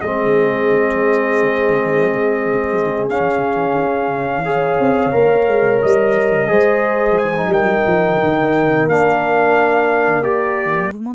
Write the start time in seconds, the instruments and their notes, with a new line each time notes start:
0.00 tuba G#3, trombone C4, horn G#4, trumpet D#5
3.09 tuba C#4, trombone C#4, trumpet F5
4.45 trombone G#4, horn C#5
4.79 tuba C4
5.11 tuba A#3, trombone A#4
5.47 tuba G#3
5.82 tuba G3, trumpet D#5
6.47 tuba G#3, trombone G#4, horn C5
7.18 trumpet G#5
7.36 trombone D#4
7.47 tuba G3, horn A#4, trumpet G5
7.86 tuba F3
8.22 tuba D#3
8.88 tuba A#3, trombone D4, trumpet F5
10.22 trombone G4, trumpet D5